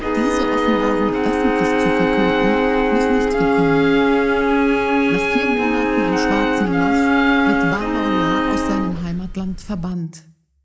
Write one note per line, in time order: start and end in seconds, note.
0.00 1.12 B3
0.00 3.33 D#4
0.00 8.92 G#4
0.00 1.11 D#5
1.12 3.34 C4
1.12 3.31 F#5
3.31 5.55 C#4
3.31 5.56 C#4
3.31 4.43 F5
4.47 6.11 G#5
5.57 6.66 C4
5.57 6.66 D#4
6.11 6.67 F#5
6.66 7.77 C#4
6.66 7.79 F5
7.79 8.91 C4
7.79 8.92 D#4
7.79 8.90 D#5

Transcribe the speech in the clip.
diese Offenbarung öffentlich zu verkünden, noch nicht gekommen. Nach vier Monaten im schwarzen Loch wird Baha'u'llah aus seinem Heimatland verbannt.